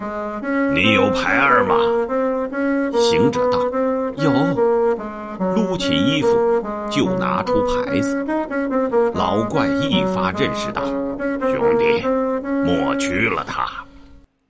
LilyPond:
\new Staff \with { instrumentName = "bassoon" } { \time 4/4 \tempo 4 = 145 gis4 cis'4 c'4 cis'8 b8 | ais4 c'4 cis'4 ais4 | b4 c'4 cis'4 ais4 | gis4 fis4 cis'4 ais4 |
gis4 fis4 b4 cis'4 | dis'8 cis'8 c'8 ais8 gis4 cis'4 | fis4 gis4 cis4 cis'8 c'8 | ais4 c'4 cis'2 | }